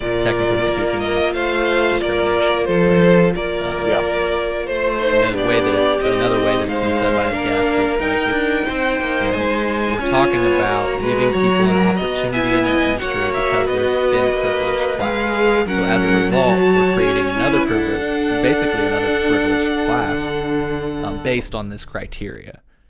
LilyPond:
<<
  \new Staff \with { instrumentName = "violin" } { \time 4/4 \tempo 4 = 90 d''4. dis''8 f''4 d''4 | c''4 d''2 c''4 | d''4 dis''4 f''2 | g''2 gis''2 |
ais''2~ ais''8 gis''4 fis''8 | e''8 dis''2 f''4 fis''8~ | fis''8 a''4 gis''4 fis''4.~ | fis''1 | }
  \new Staff \with { instrumentName = "violin" } { \time 4/4 ais'2 c''4 ais'4 | a'4 ais'2 c''4 | g'2 c''4 ais'4~ | ais'4 c''2 cis''4~ |
cis''8 b'8 cis''8 ais'8 dis''8 e''8 dis''8 cis''8~ | cis''8 b'2. ais'8~ | ais'8 cis''4.~ cis''16 b'16 a'4.~ | a'1 | }
  \new Staff \with { instrumentName = "viola" } { \time 4/4 f'1~ | f'2.~ f'8 dis'8 | d'4 dis'2 d'4 | dis'2. f'4 |
fis'2~ fis'8 e'4 fis'8~ | fis'2~ fis'8 gis'4 cis'8~ | cis'8 fis'4. e'4 d'4~ | d'1 | }
  \new Staff \with { instrumentName = "cello" } { \time 4/4 ais,4 ais4 a4 ais4 | f4 ais2 a4 | b4 c'4 gis4 ais4 | dis'8 d'8 c'8 ais8 gis4 cis'8 b8 |
ais8 gis8 fis4 b4. ais8~ | ais8 b4 ais4 gis4 fis8~ | fis4. cis'4 d'4.~ | d'2 d2 | }
>>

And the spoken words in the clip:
technically speaking that's discrimination, right? Um, yeah. The way that it's another way that it's been said by a guest is like it's you know we're talking about giving people an opportunity in an industry because there's been a privileged class. So as a result, we're creating another privilege, basically another privileged class um, based on this criteria.